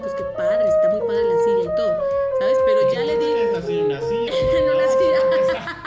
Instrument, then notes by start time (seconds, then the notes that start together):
horn
0.00 C#5
0.34 D#5
1.00 A#4
1.66 D#5
1.99 C#5
2.31 C5
2.95 A#4
3.63 G#4
3.97 A#4
4.29 C5